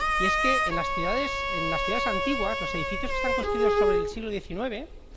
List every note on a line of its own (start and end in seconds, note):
0.00 0.69 D#5
0.70 3.09 C#5
3.09 3.43 C5
3.43 4.12 G#4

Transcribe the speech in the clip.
y es que en las ciudades, en las ciudades antiguas, los edificios que están construidos sobre el siglo XIX,